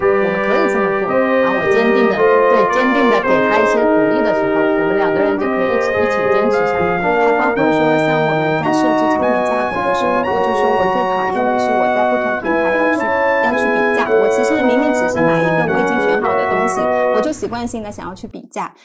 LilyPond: <<
  \new Staff \with { instrumentName = "trumpet" } { \time 4/4 \tempo 4 = 111 d''2 dis''2~ | dis''4 d''4 c''4 ais'4~ | ais'2 dis''2 | f''2 g''2 |
ais''4 gis''2 ais''4~ | ais''4 fis''2 gis''4 | a''4 gis''4 fis''2 | gis''4 fis''4 e''4 dis''4 | }
  \new Staff \with { instrumentName = "horn" } { \time 4/4 b'2 c''4 ais'4 | c''4 ais'4 gis'2 | g'2 c''2~ | c''4 ais'2. |
dis''2 cis''2~ | cis''4 dis''2 b'4 | cis''4 gis'4 cis''4 b'4~ | b'4 ais'8 b'8 cis''8 ais'8 b'4 | }
  \new Staff \with { instrumentName = "trombone" } { \time 4/4 g'1 | f'2 dis'2~ | dis'2 g'4 gis'4~ | gis'4 d'4 dis'2 |
fis'2 f'4 fis'4~ | fis'2. e'4~ | e'2. dis'4 | e'8 dis'8 cis'4 fis'2 | }
  \new Staff \with { instrumentName = "tuba" } { \time 4/4 g2 c'4 g4 | a4 ais4 c'8 cis'8 dis'4~ | dis'4. d'8 c'8 ais8 gis8 g8 | gis8 f8 ais4 dis2 |
dis'4 b4 cis'8 b8 ais8 gis8 | fis4 b2 e'8 dis'8 | cis'4 b4 a4 b4 | e4 fis8 gis8 ais8 fis8 b4 | }
>>